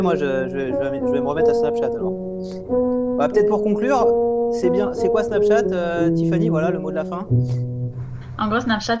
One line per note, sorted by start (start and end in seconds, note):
0.00 0.66 F#3
0.69 1.00 C#4
1.00 1.33 B3
1.37 1.99 A#3
1.99 2.65 F#3
2.69 3.32 B3
3.32 3.98 G#3
3.98 4.62 A#3
4.62 4.95 B3
4.96 5.29 A#3
5.30 5.62 G#3
5.62 5.95 F#3
5.96 6.61 E3
6.61 7.27 F#3
7.29 7.95 B2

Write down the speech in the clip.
moi, je, vais, me remettre à Snapchat alors. Peut-être pour conclure, c'est bien. C'est quoi Snapchat, euh, Tiffany? Voilà le mot de la fin. En gros, Snapchat,